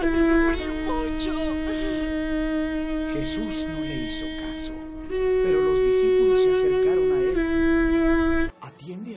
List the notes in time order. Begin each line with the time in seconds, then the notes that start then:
0.00 E4
0.59 D#4
5.09 F#4
7.35 E4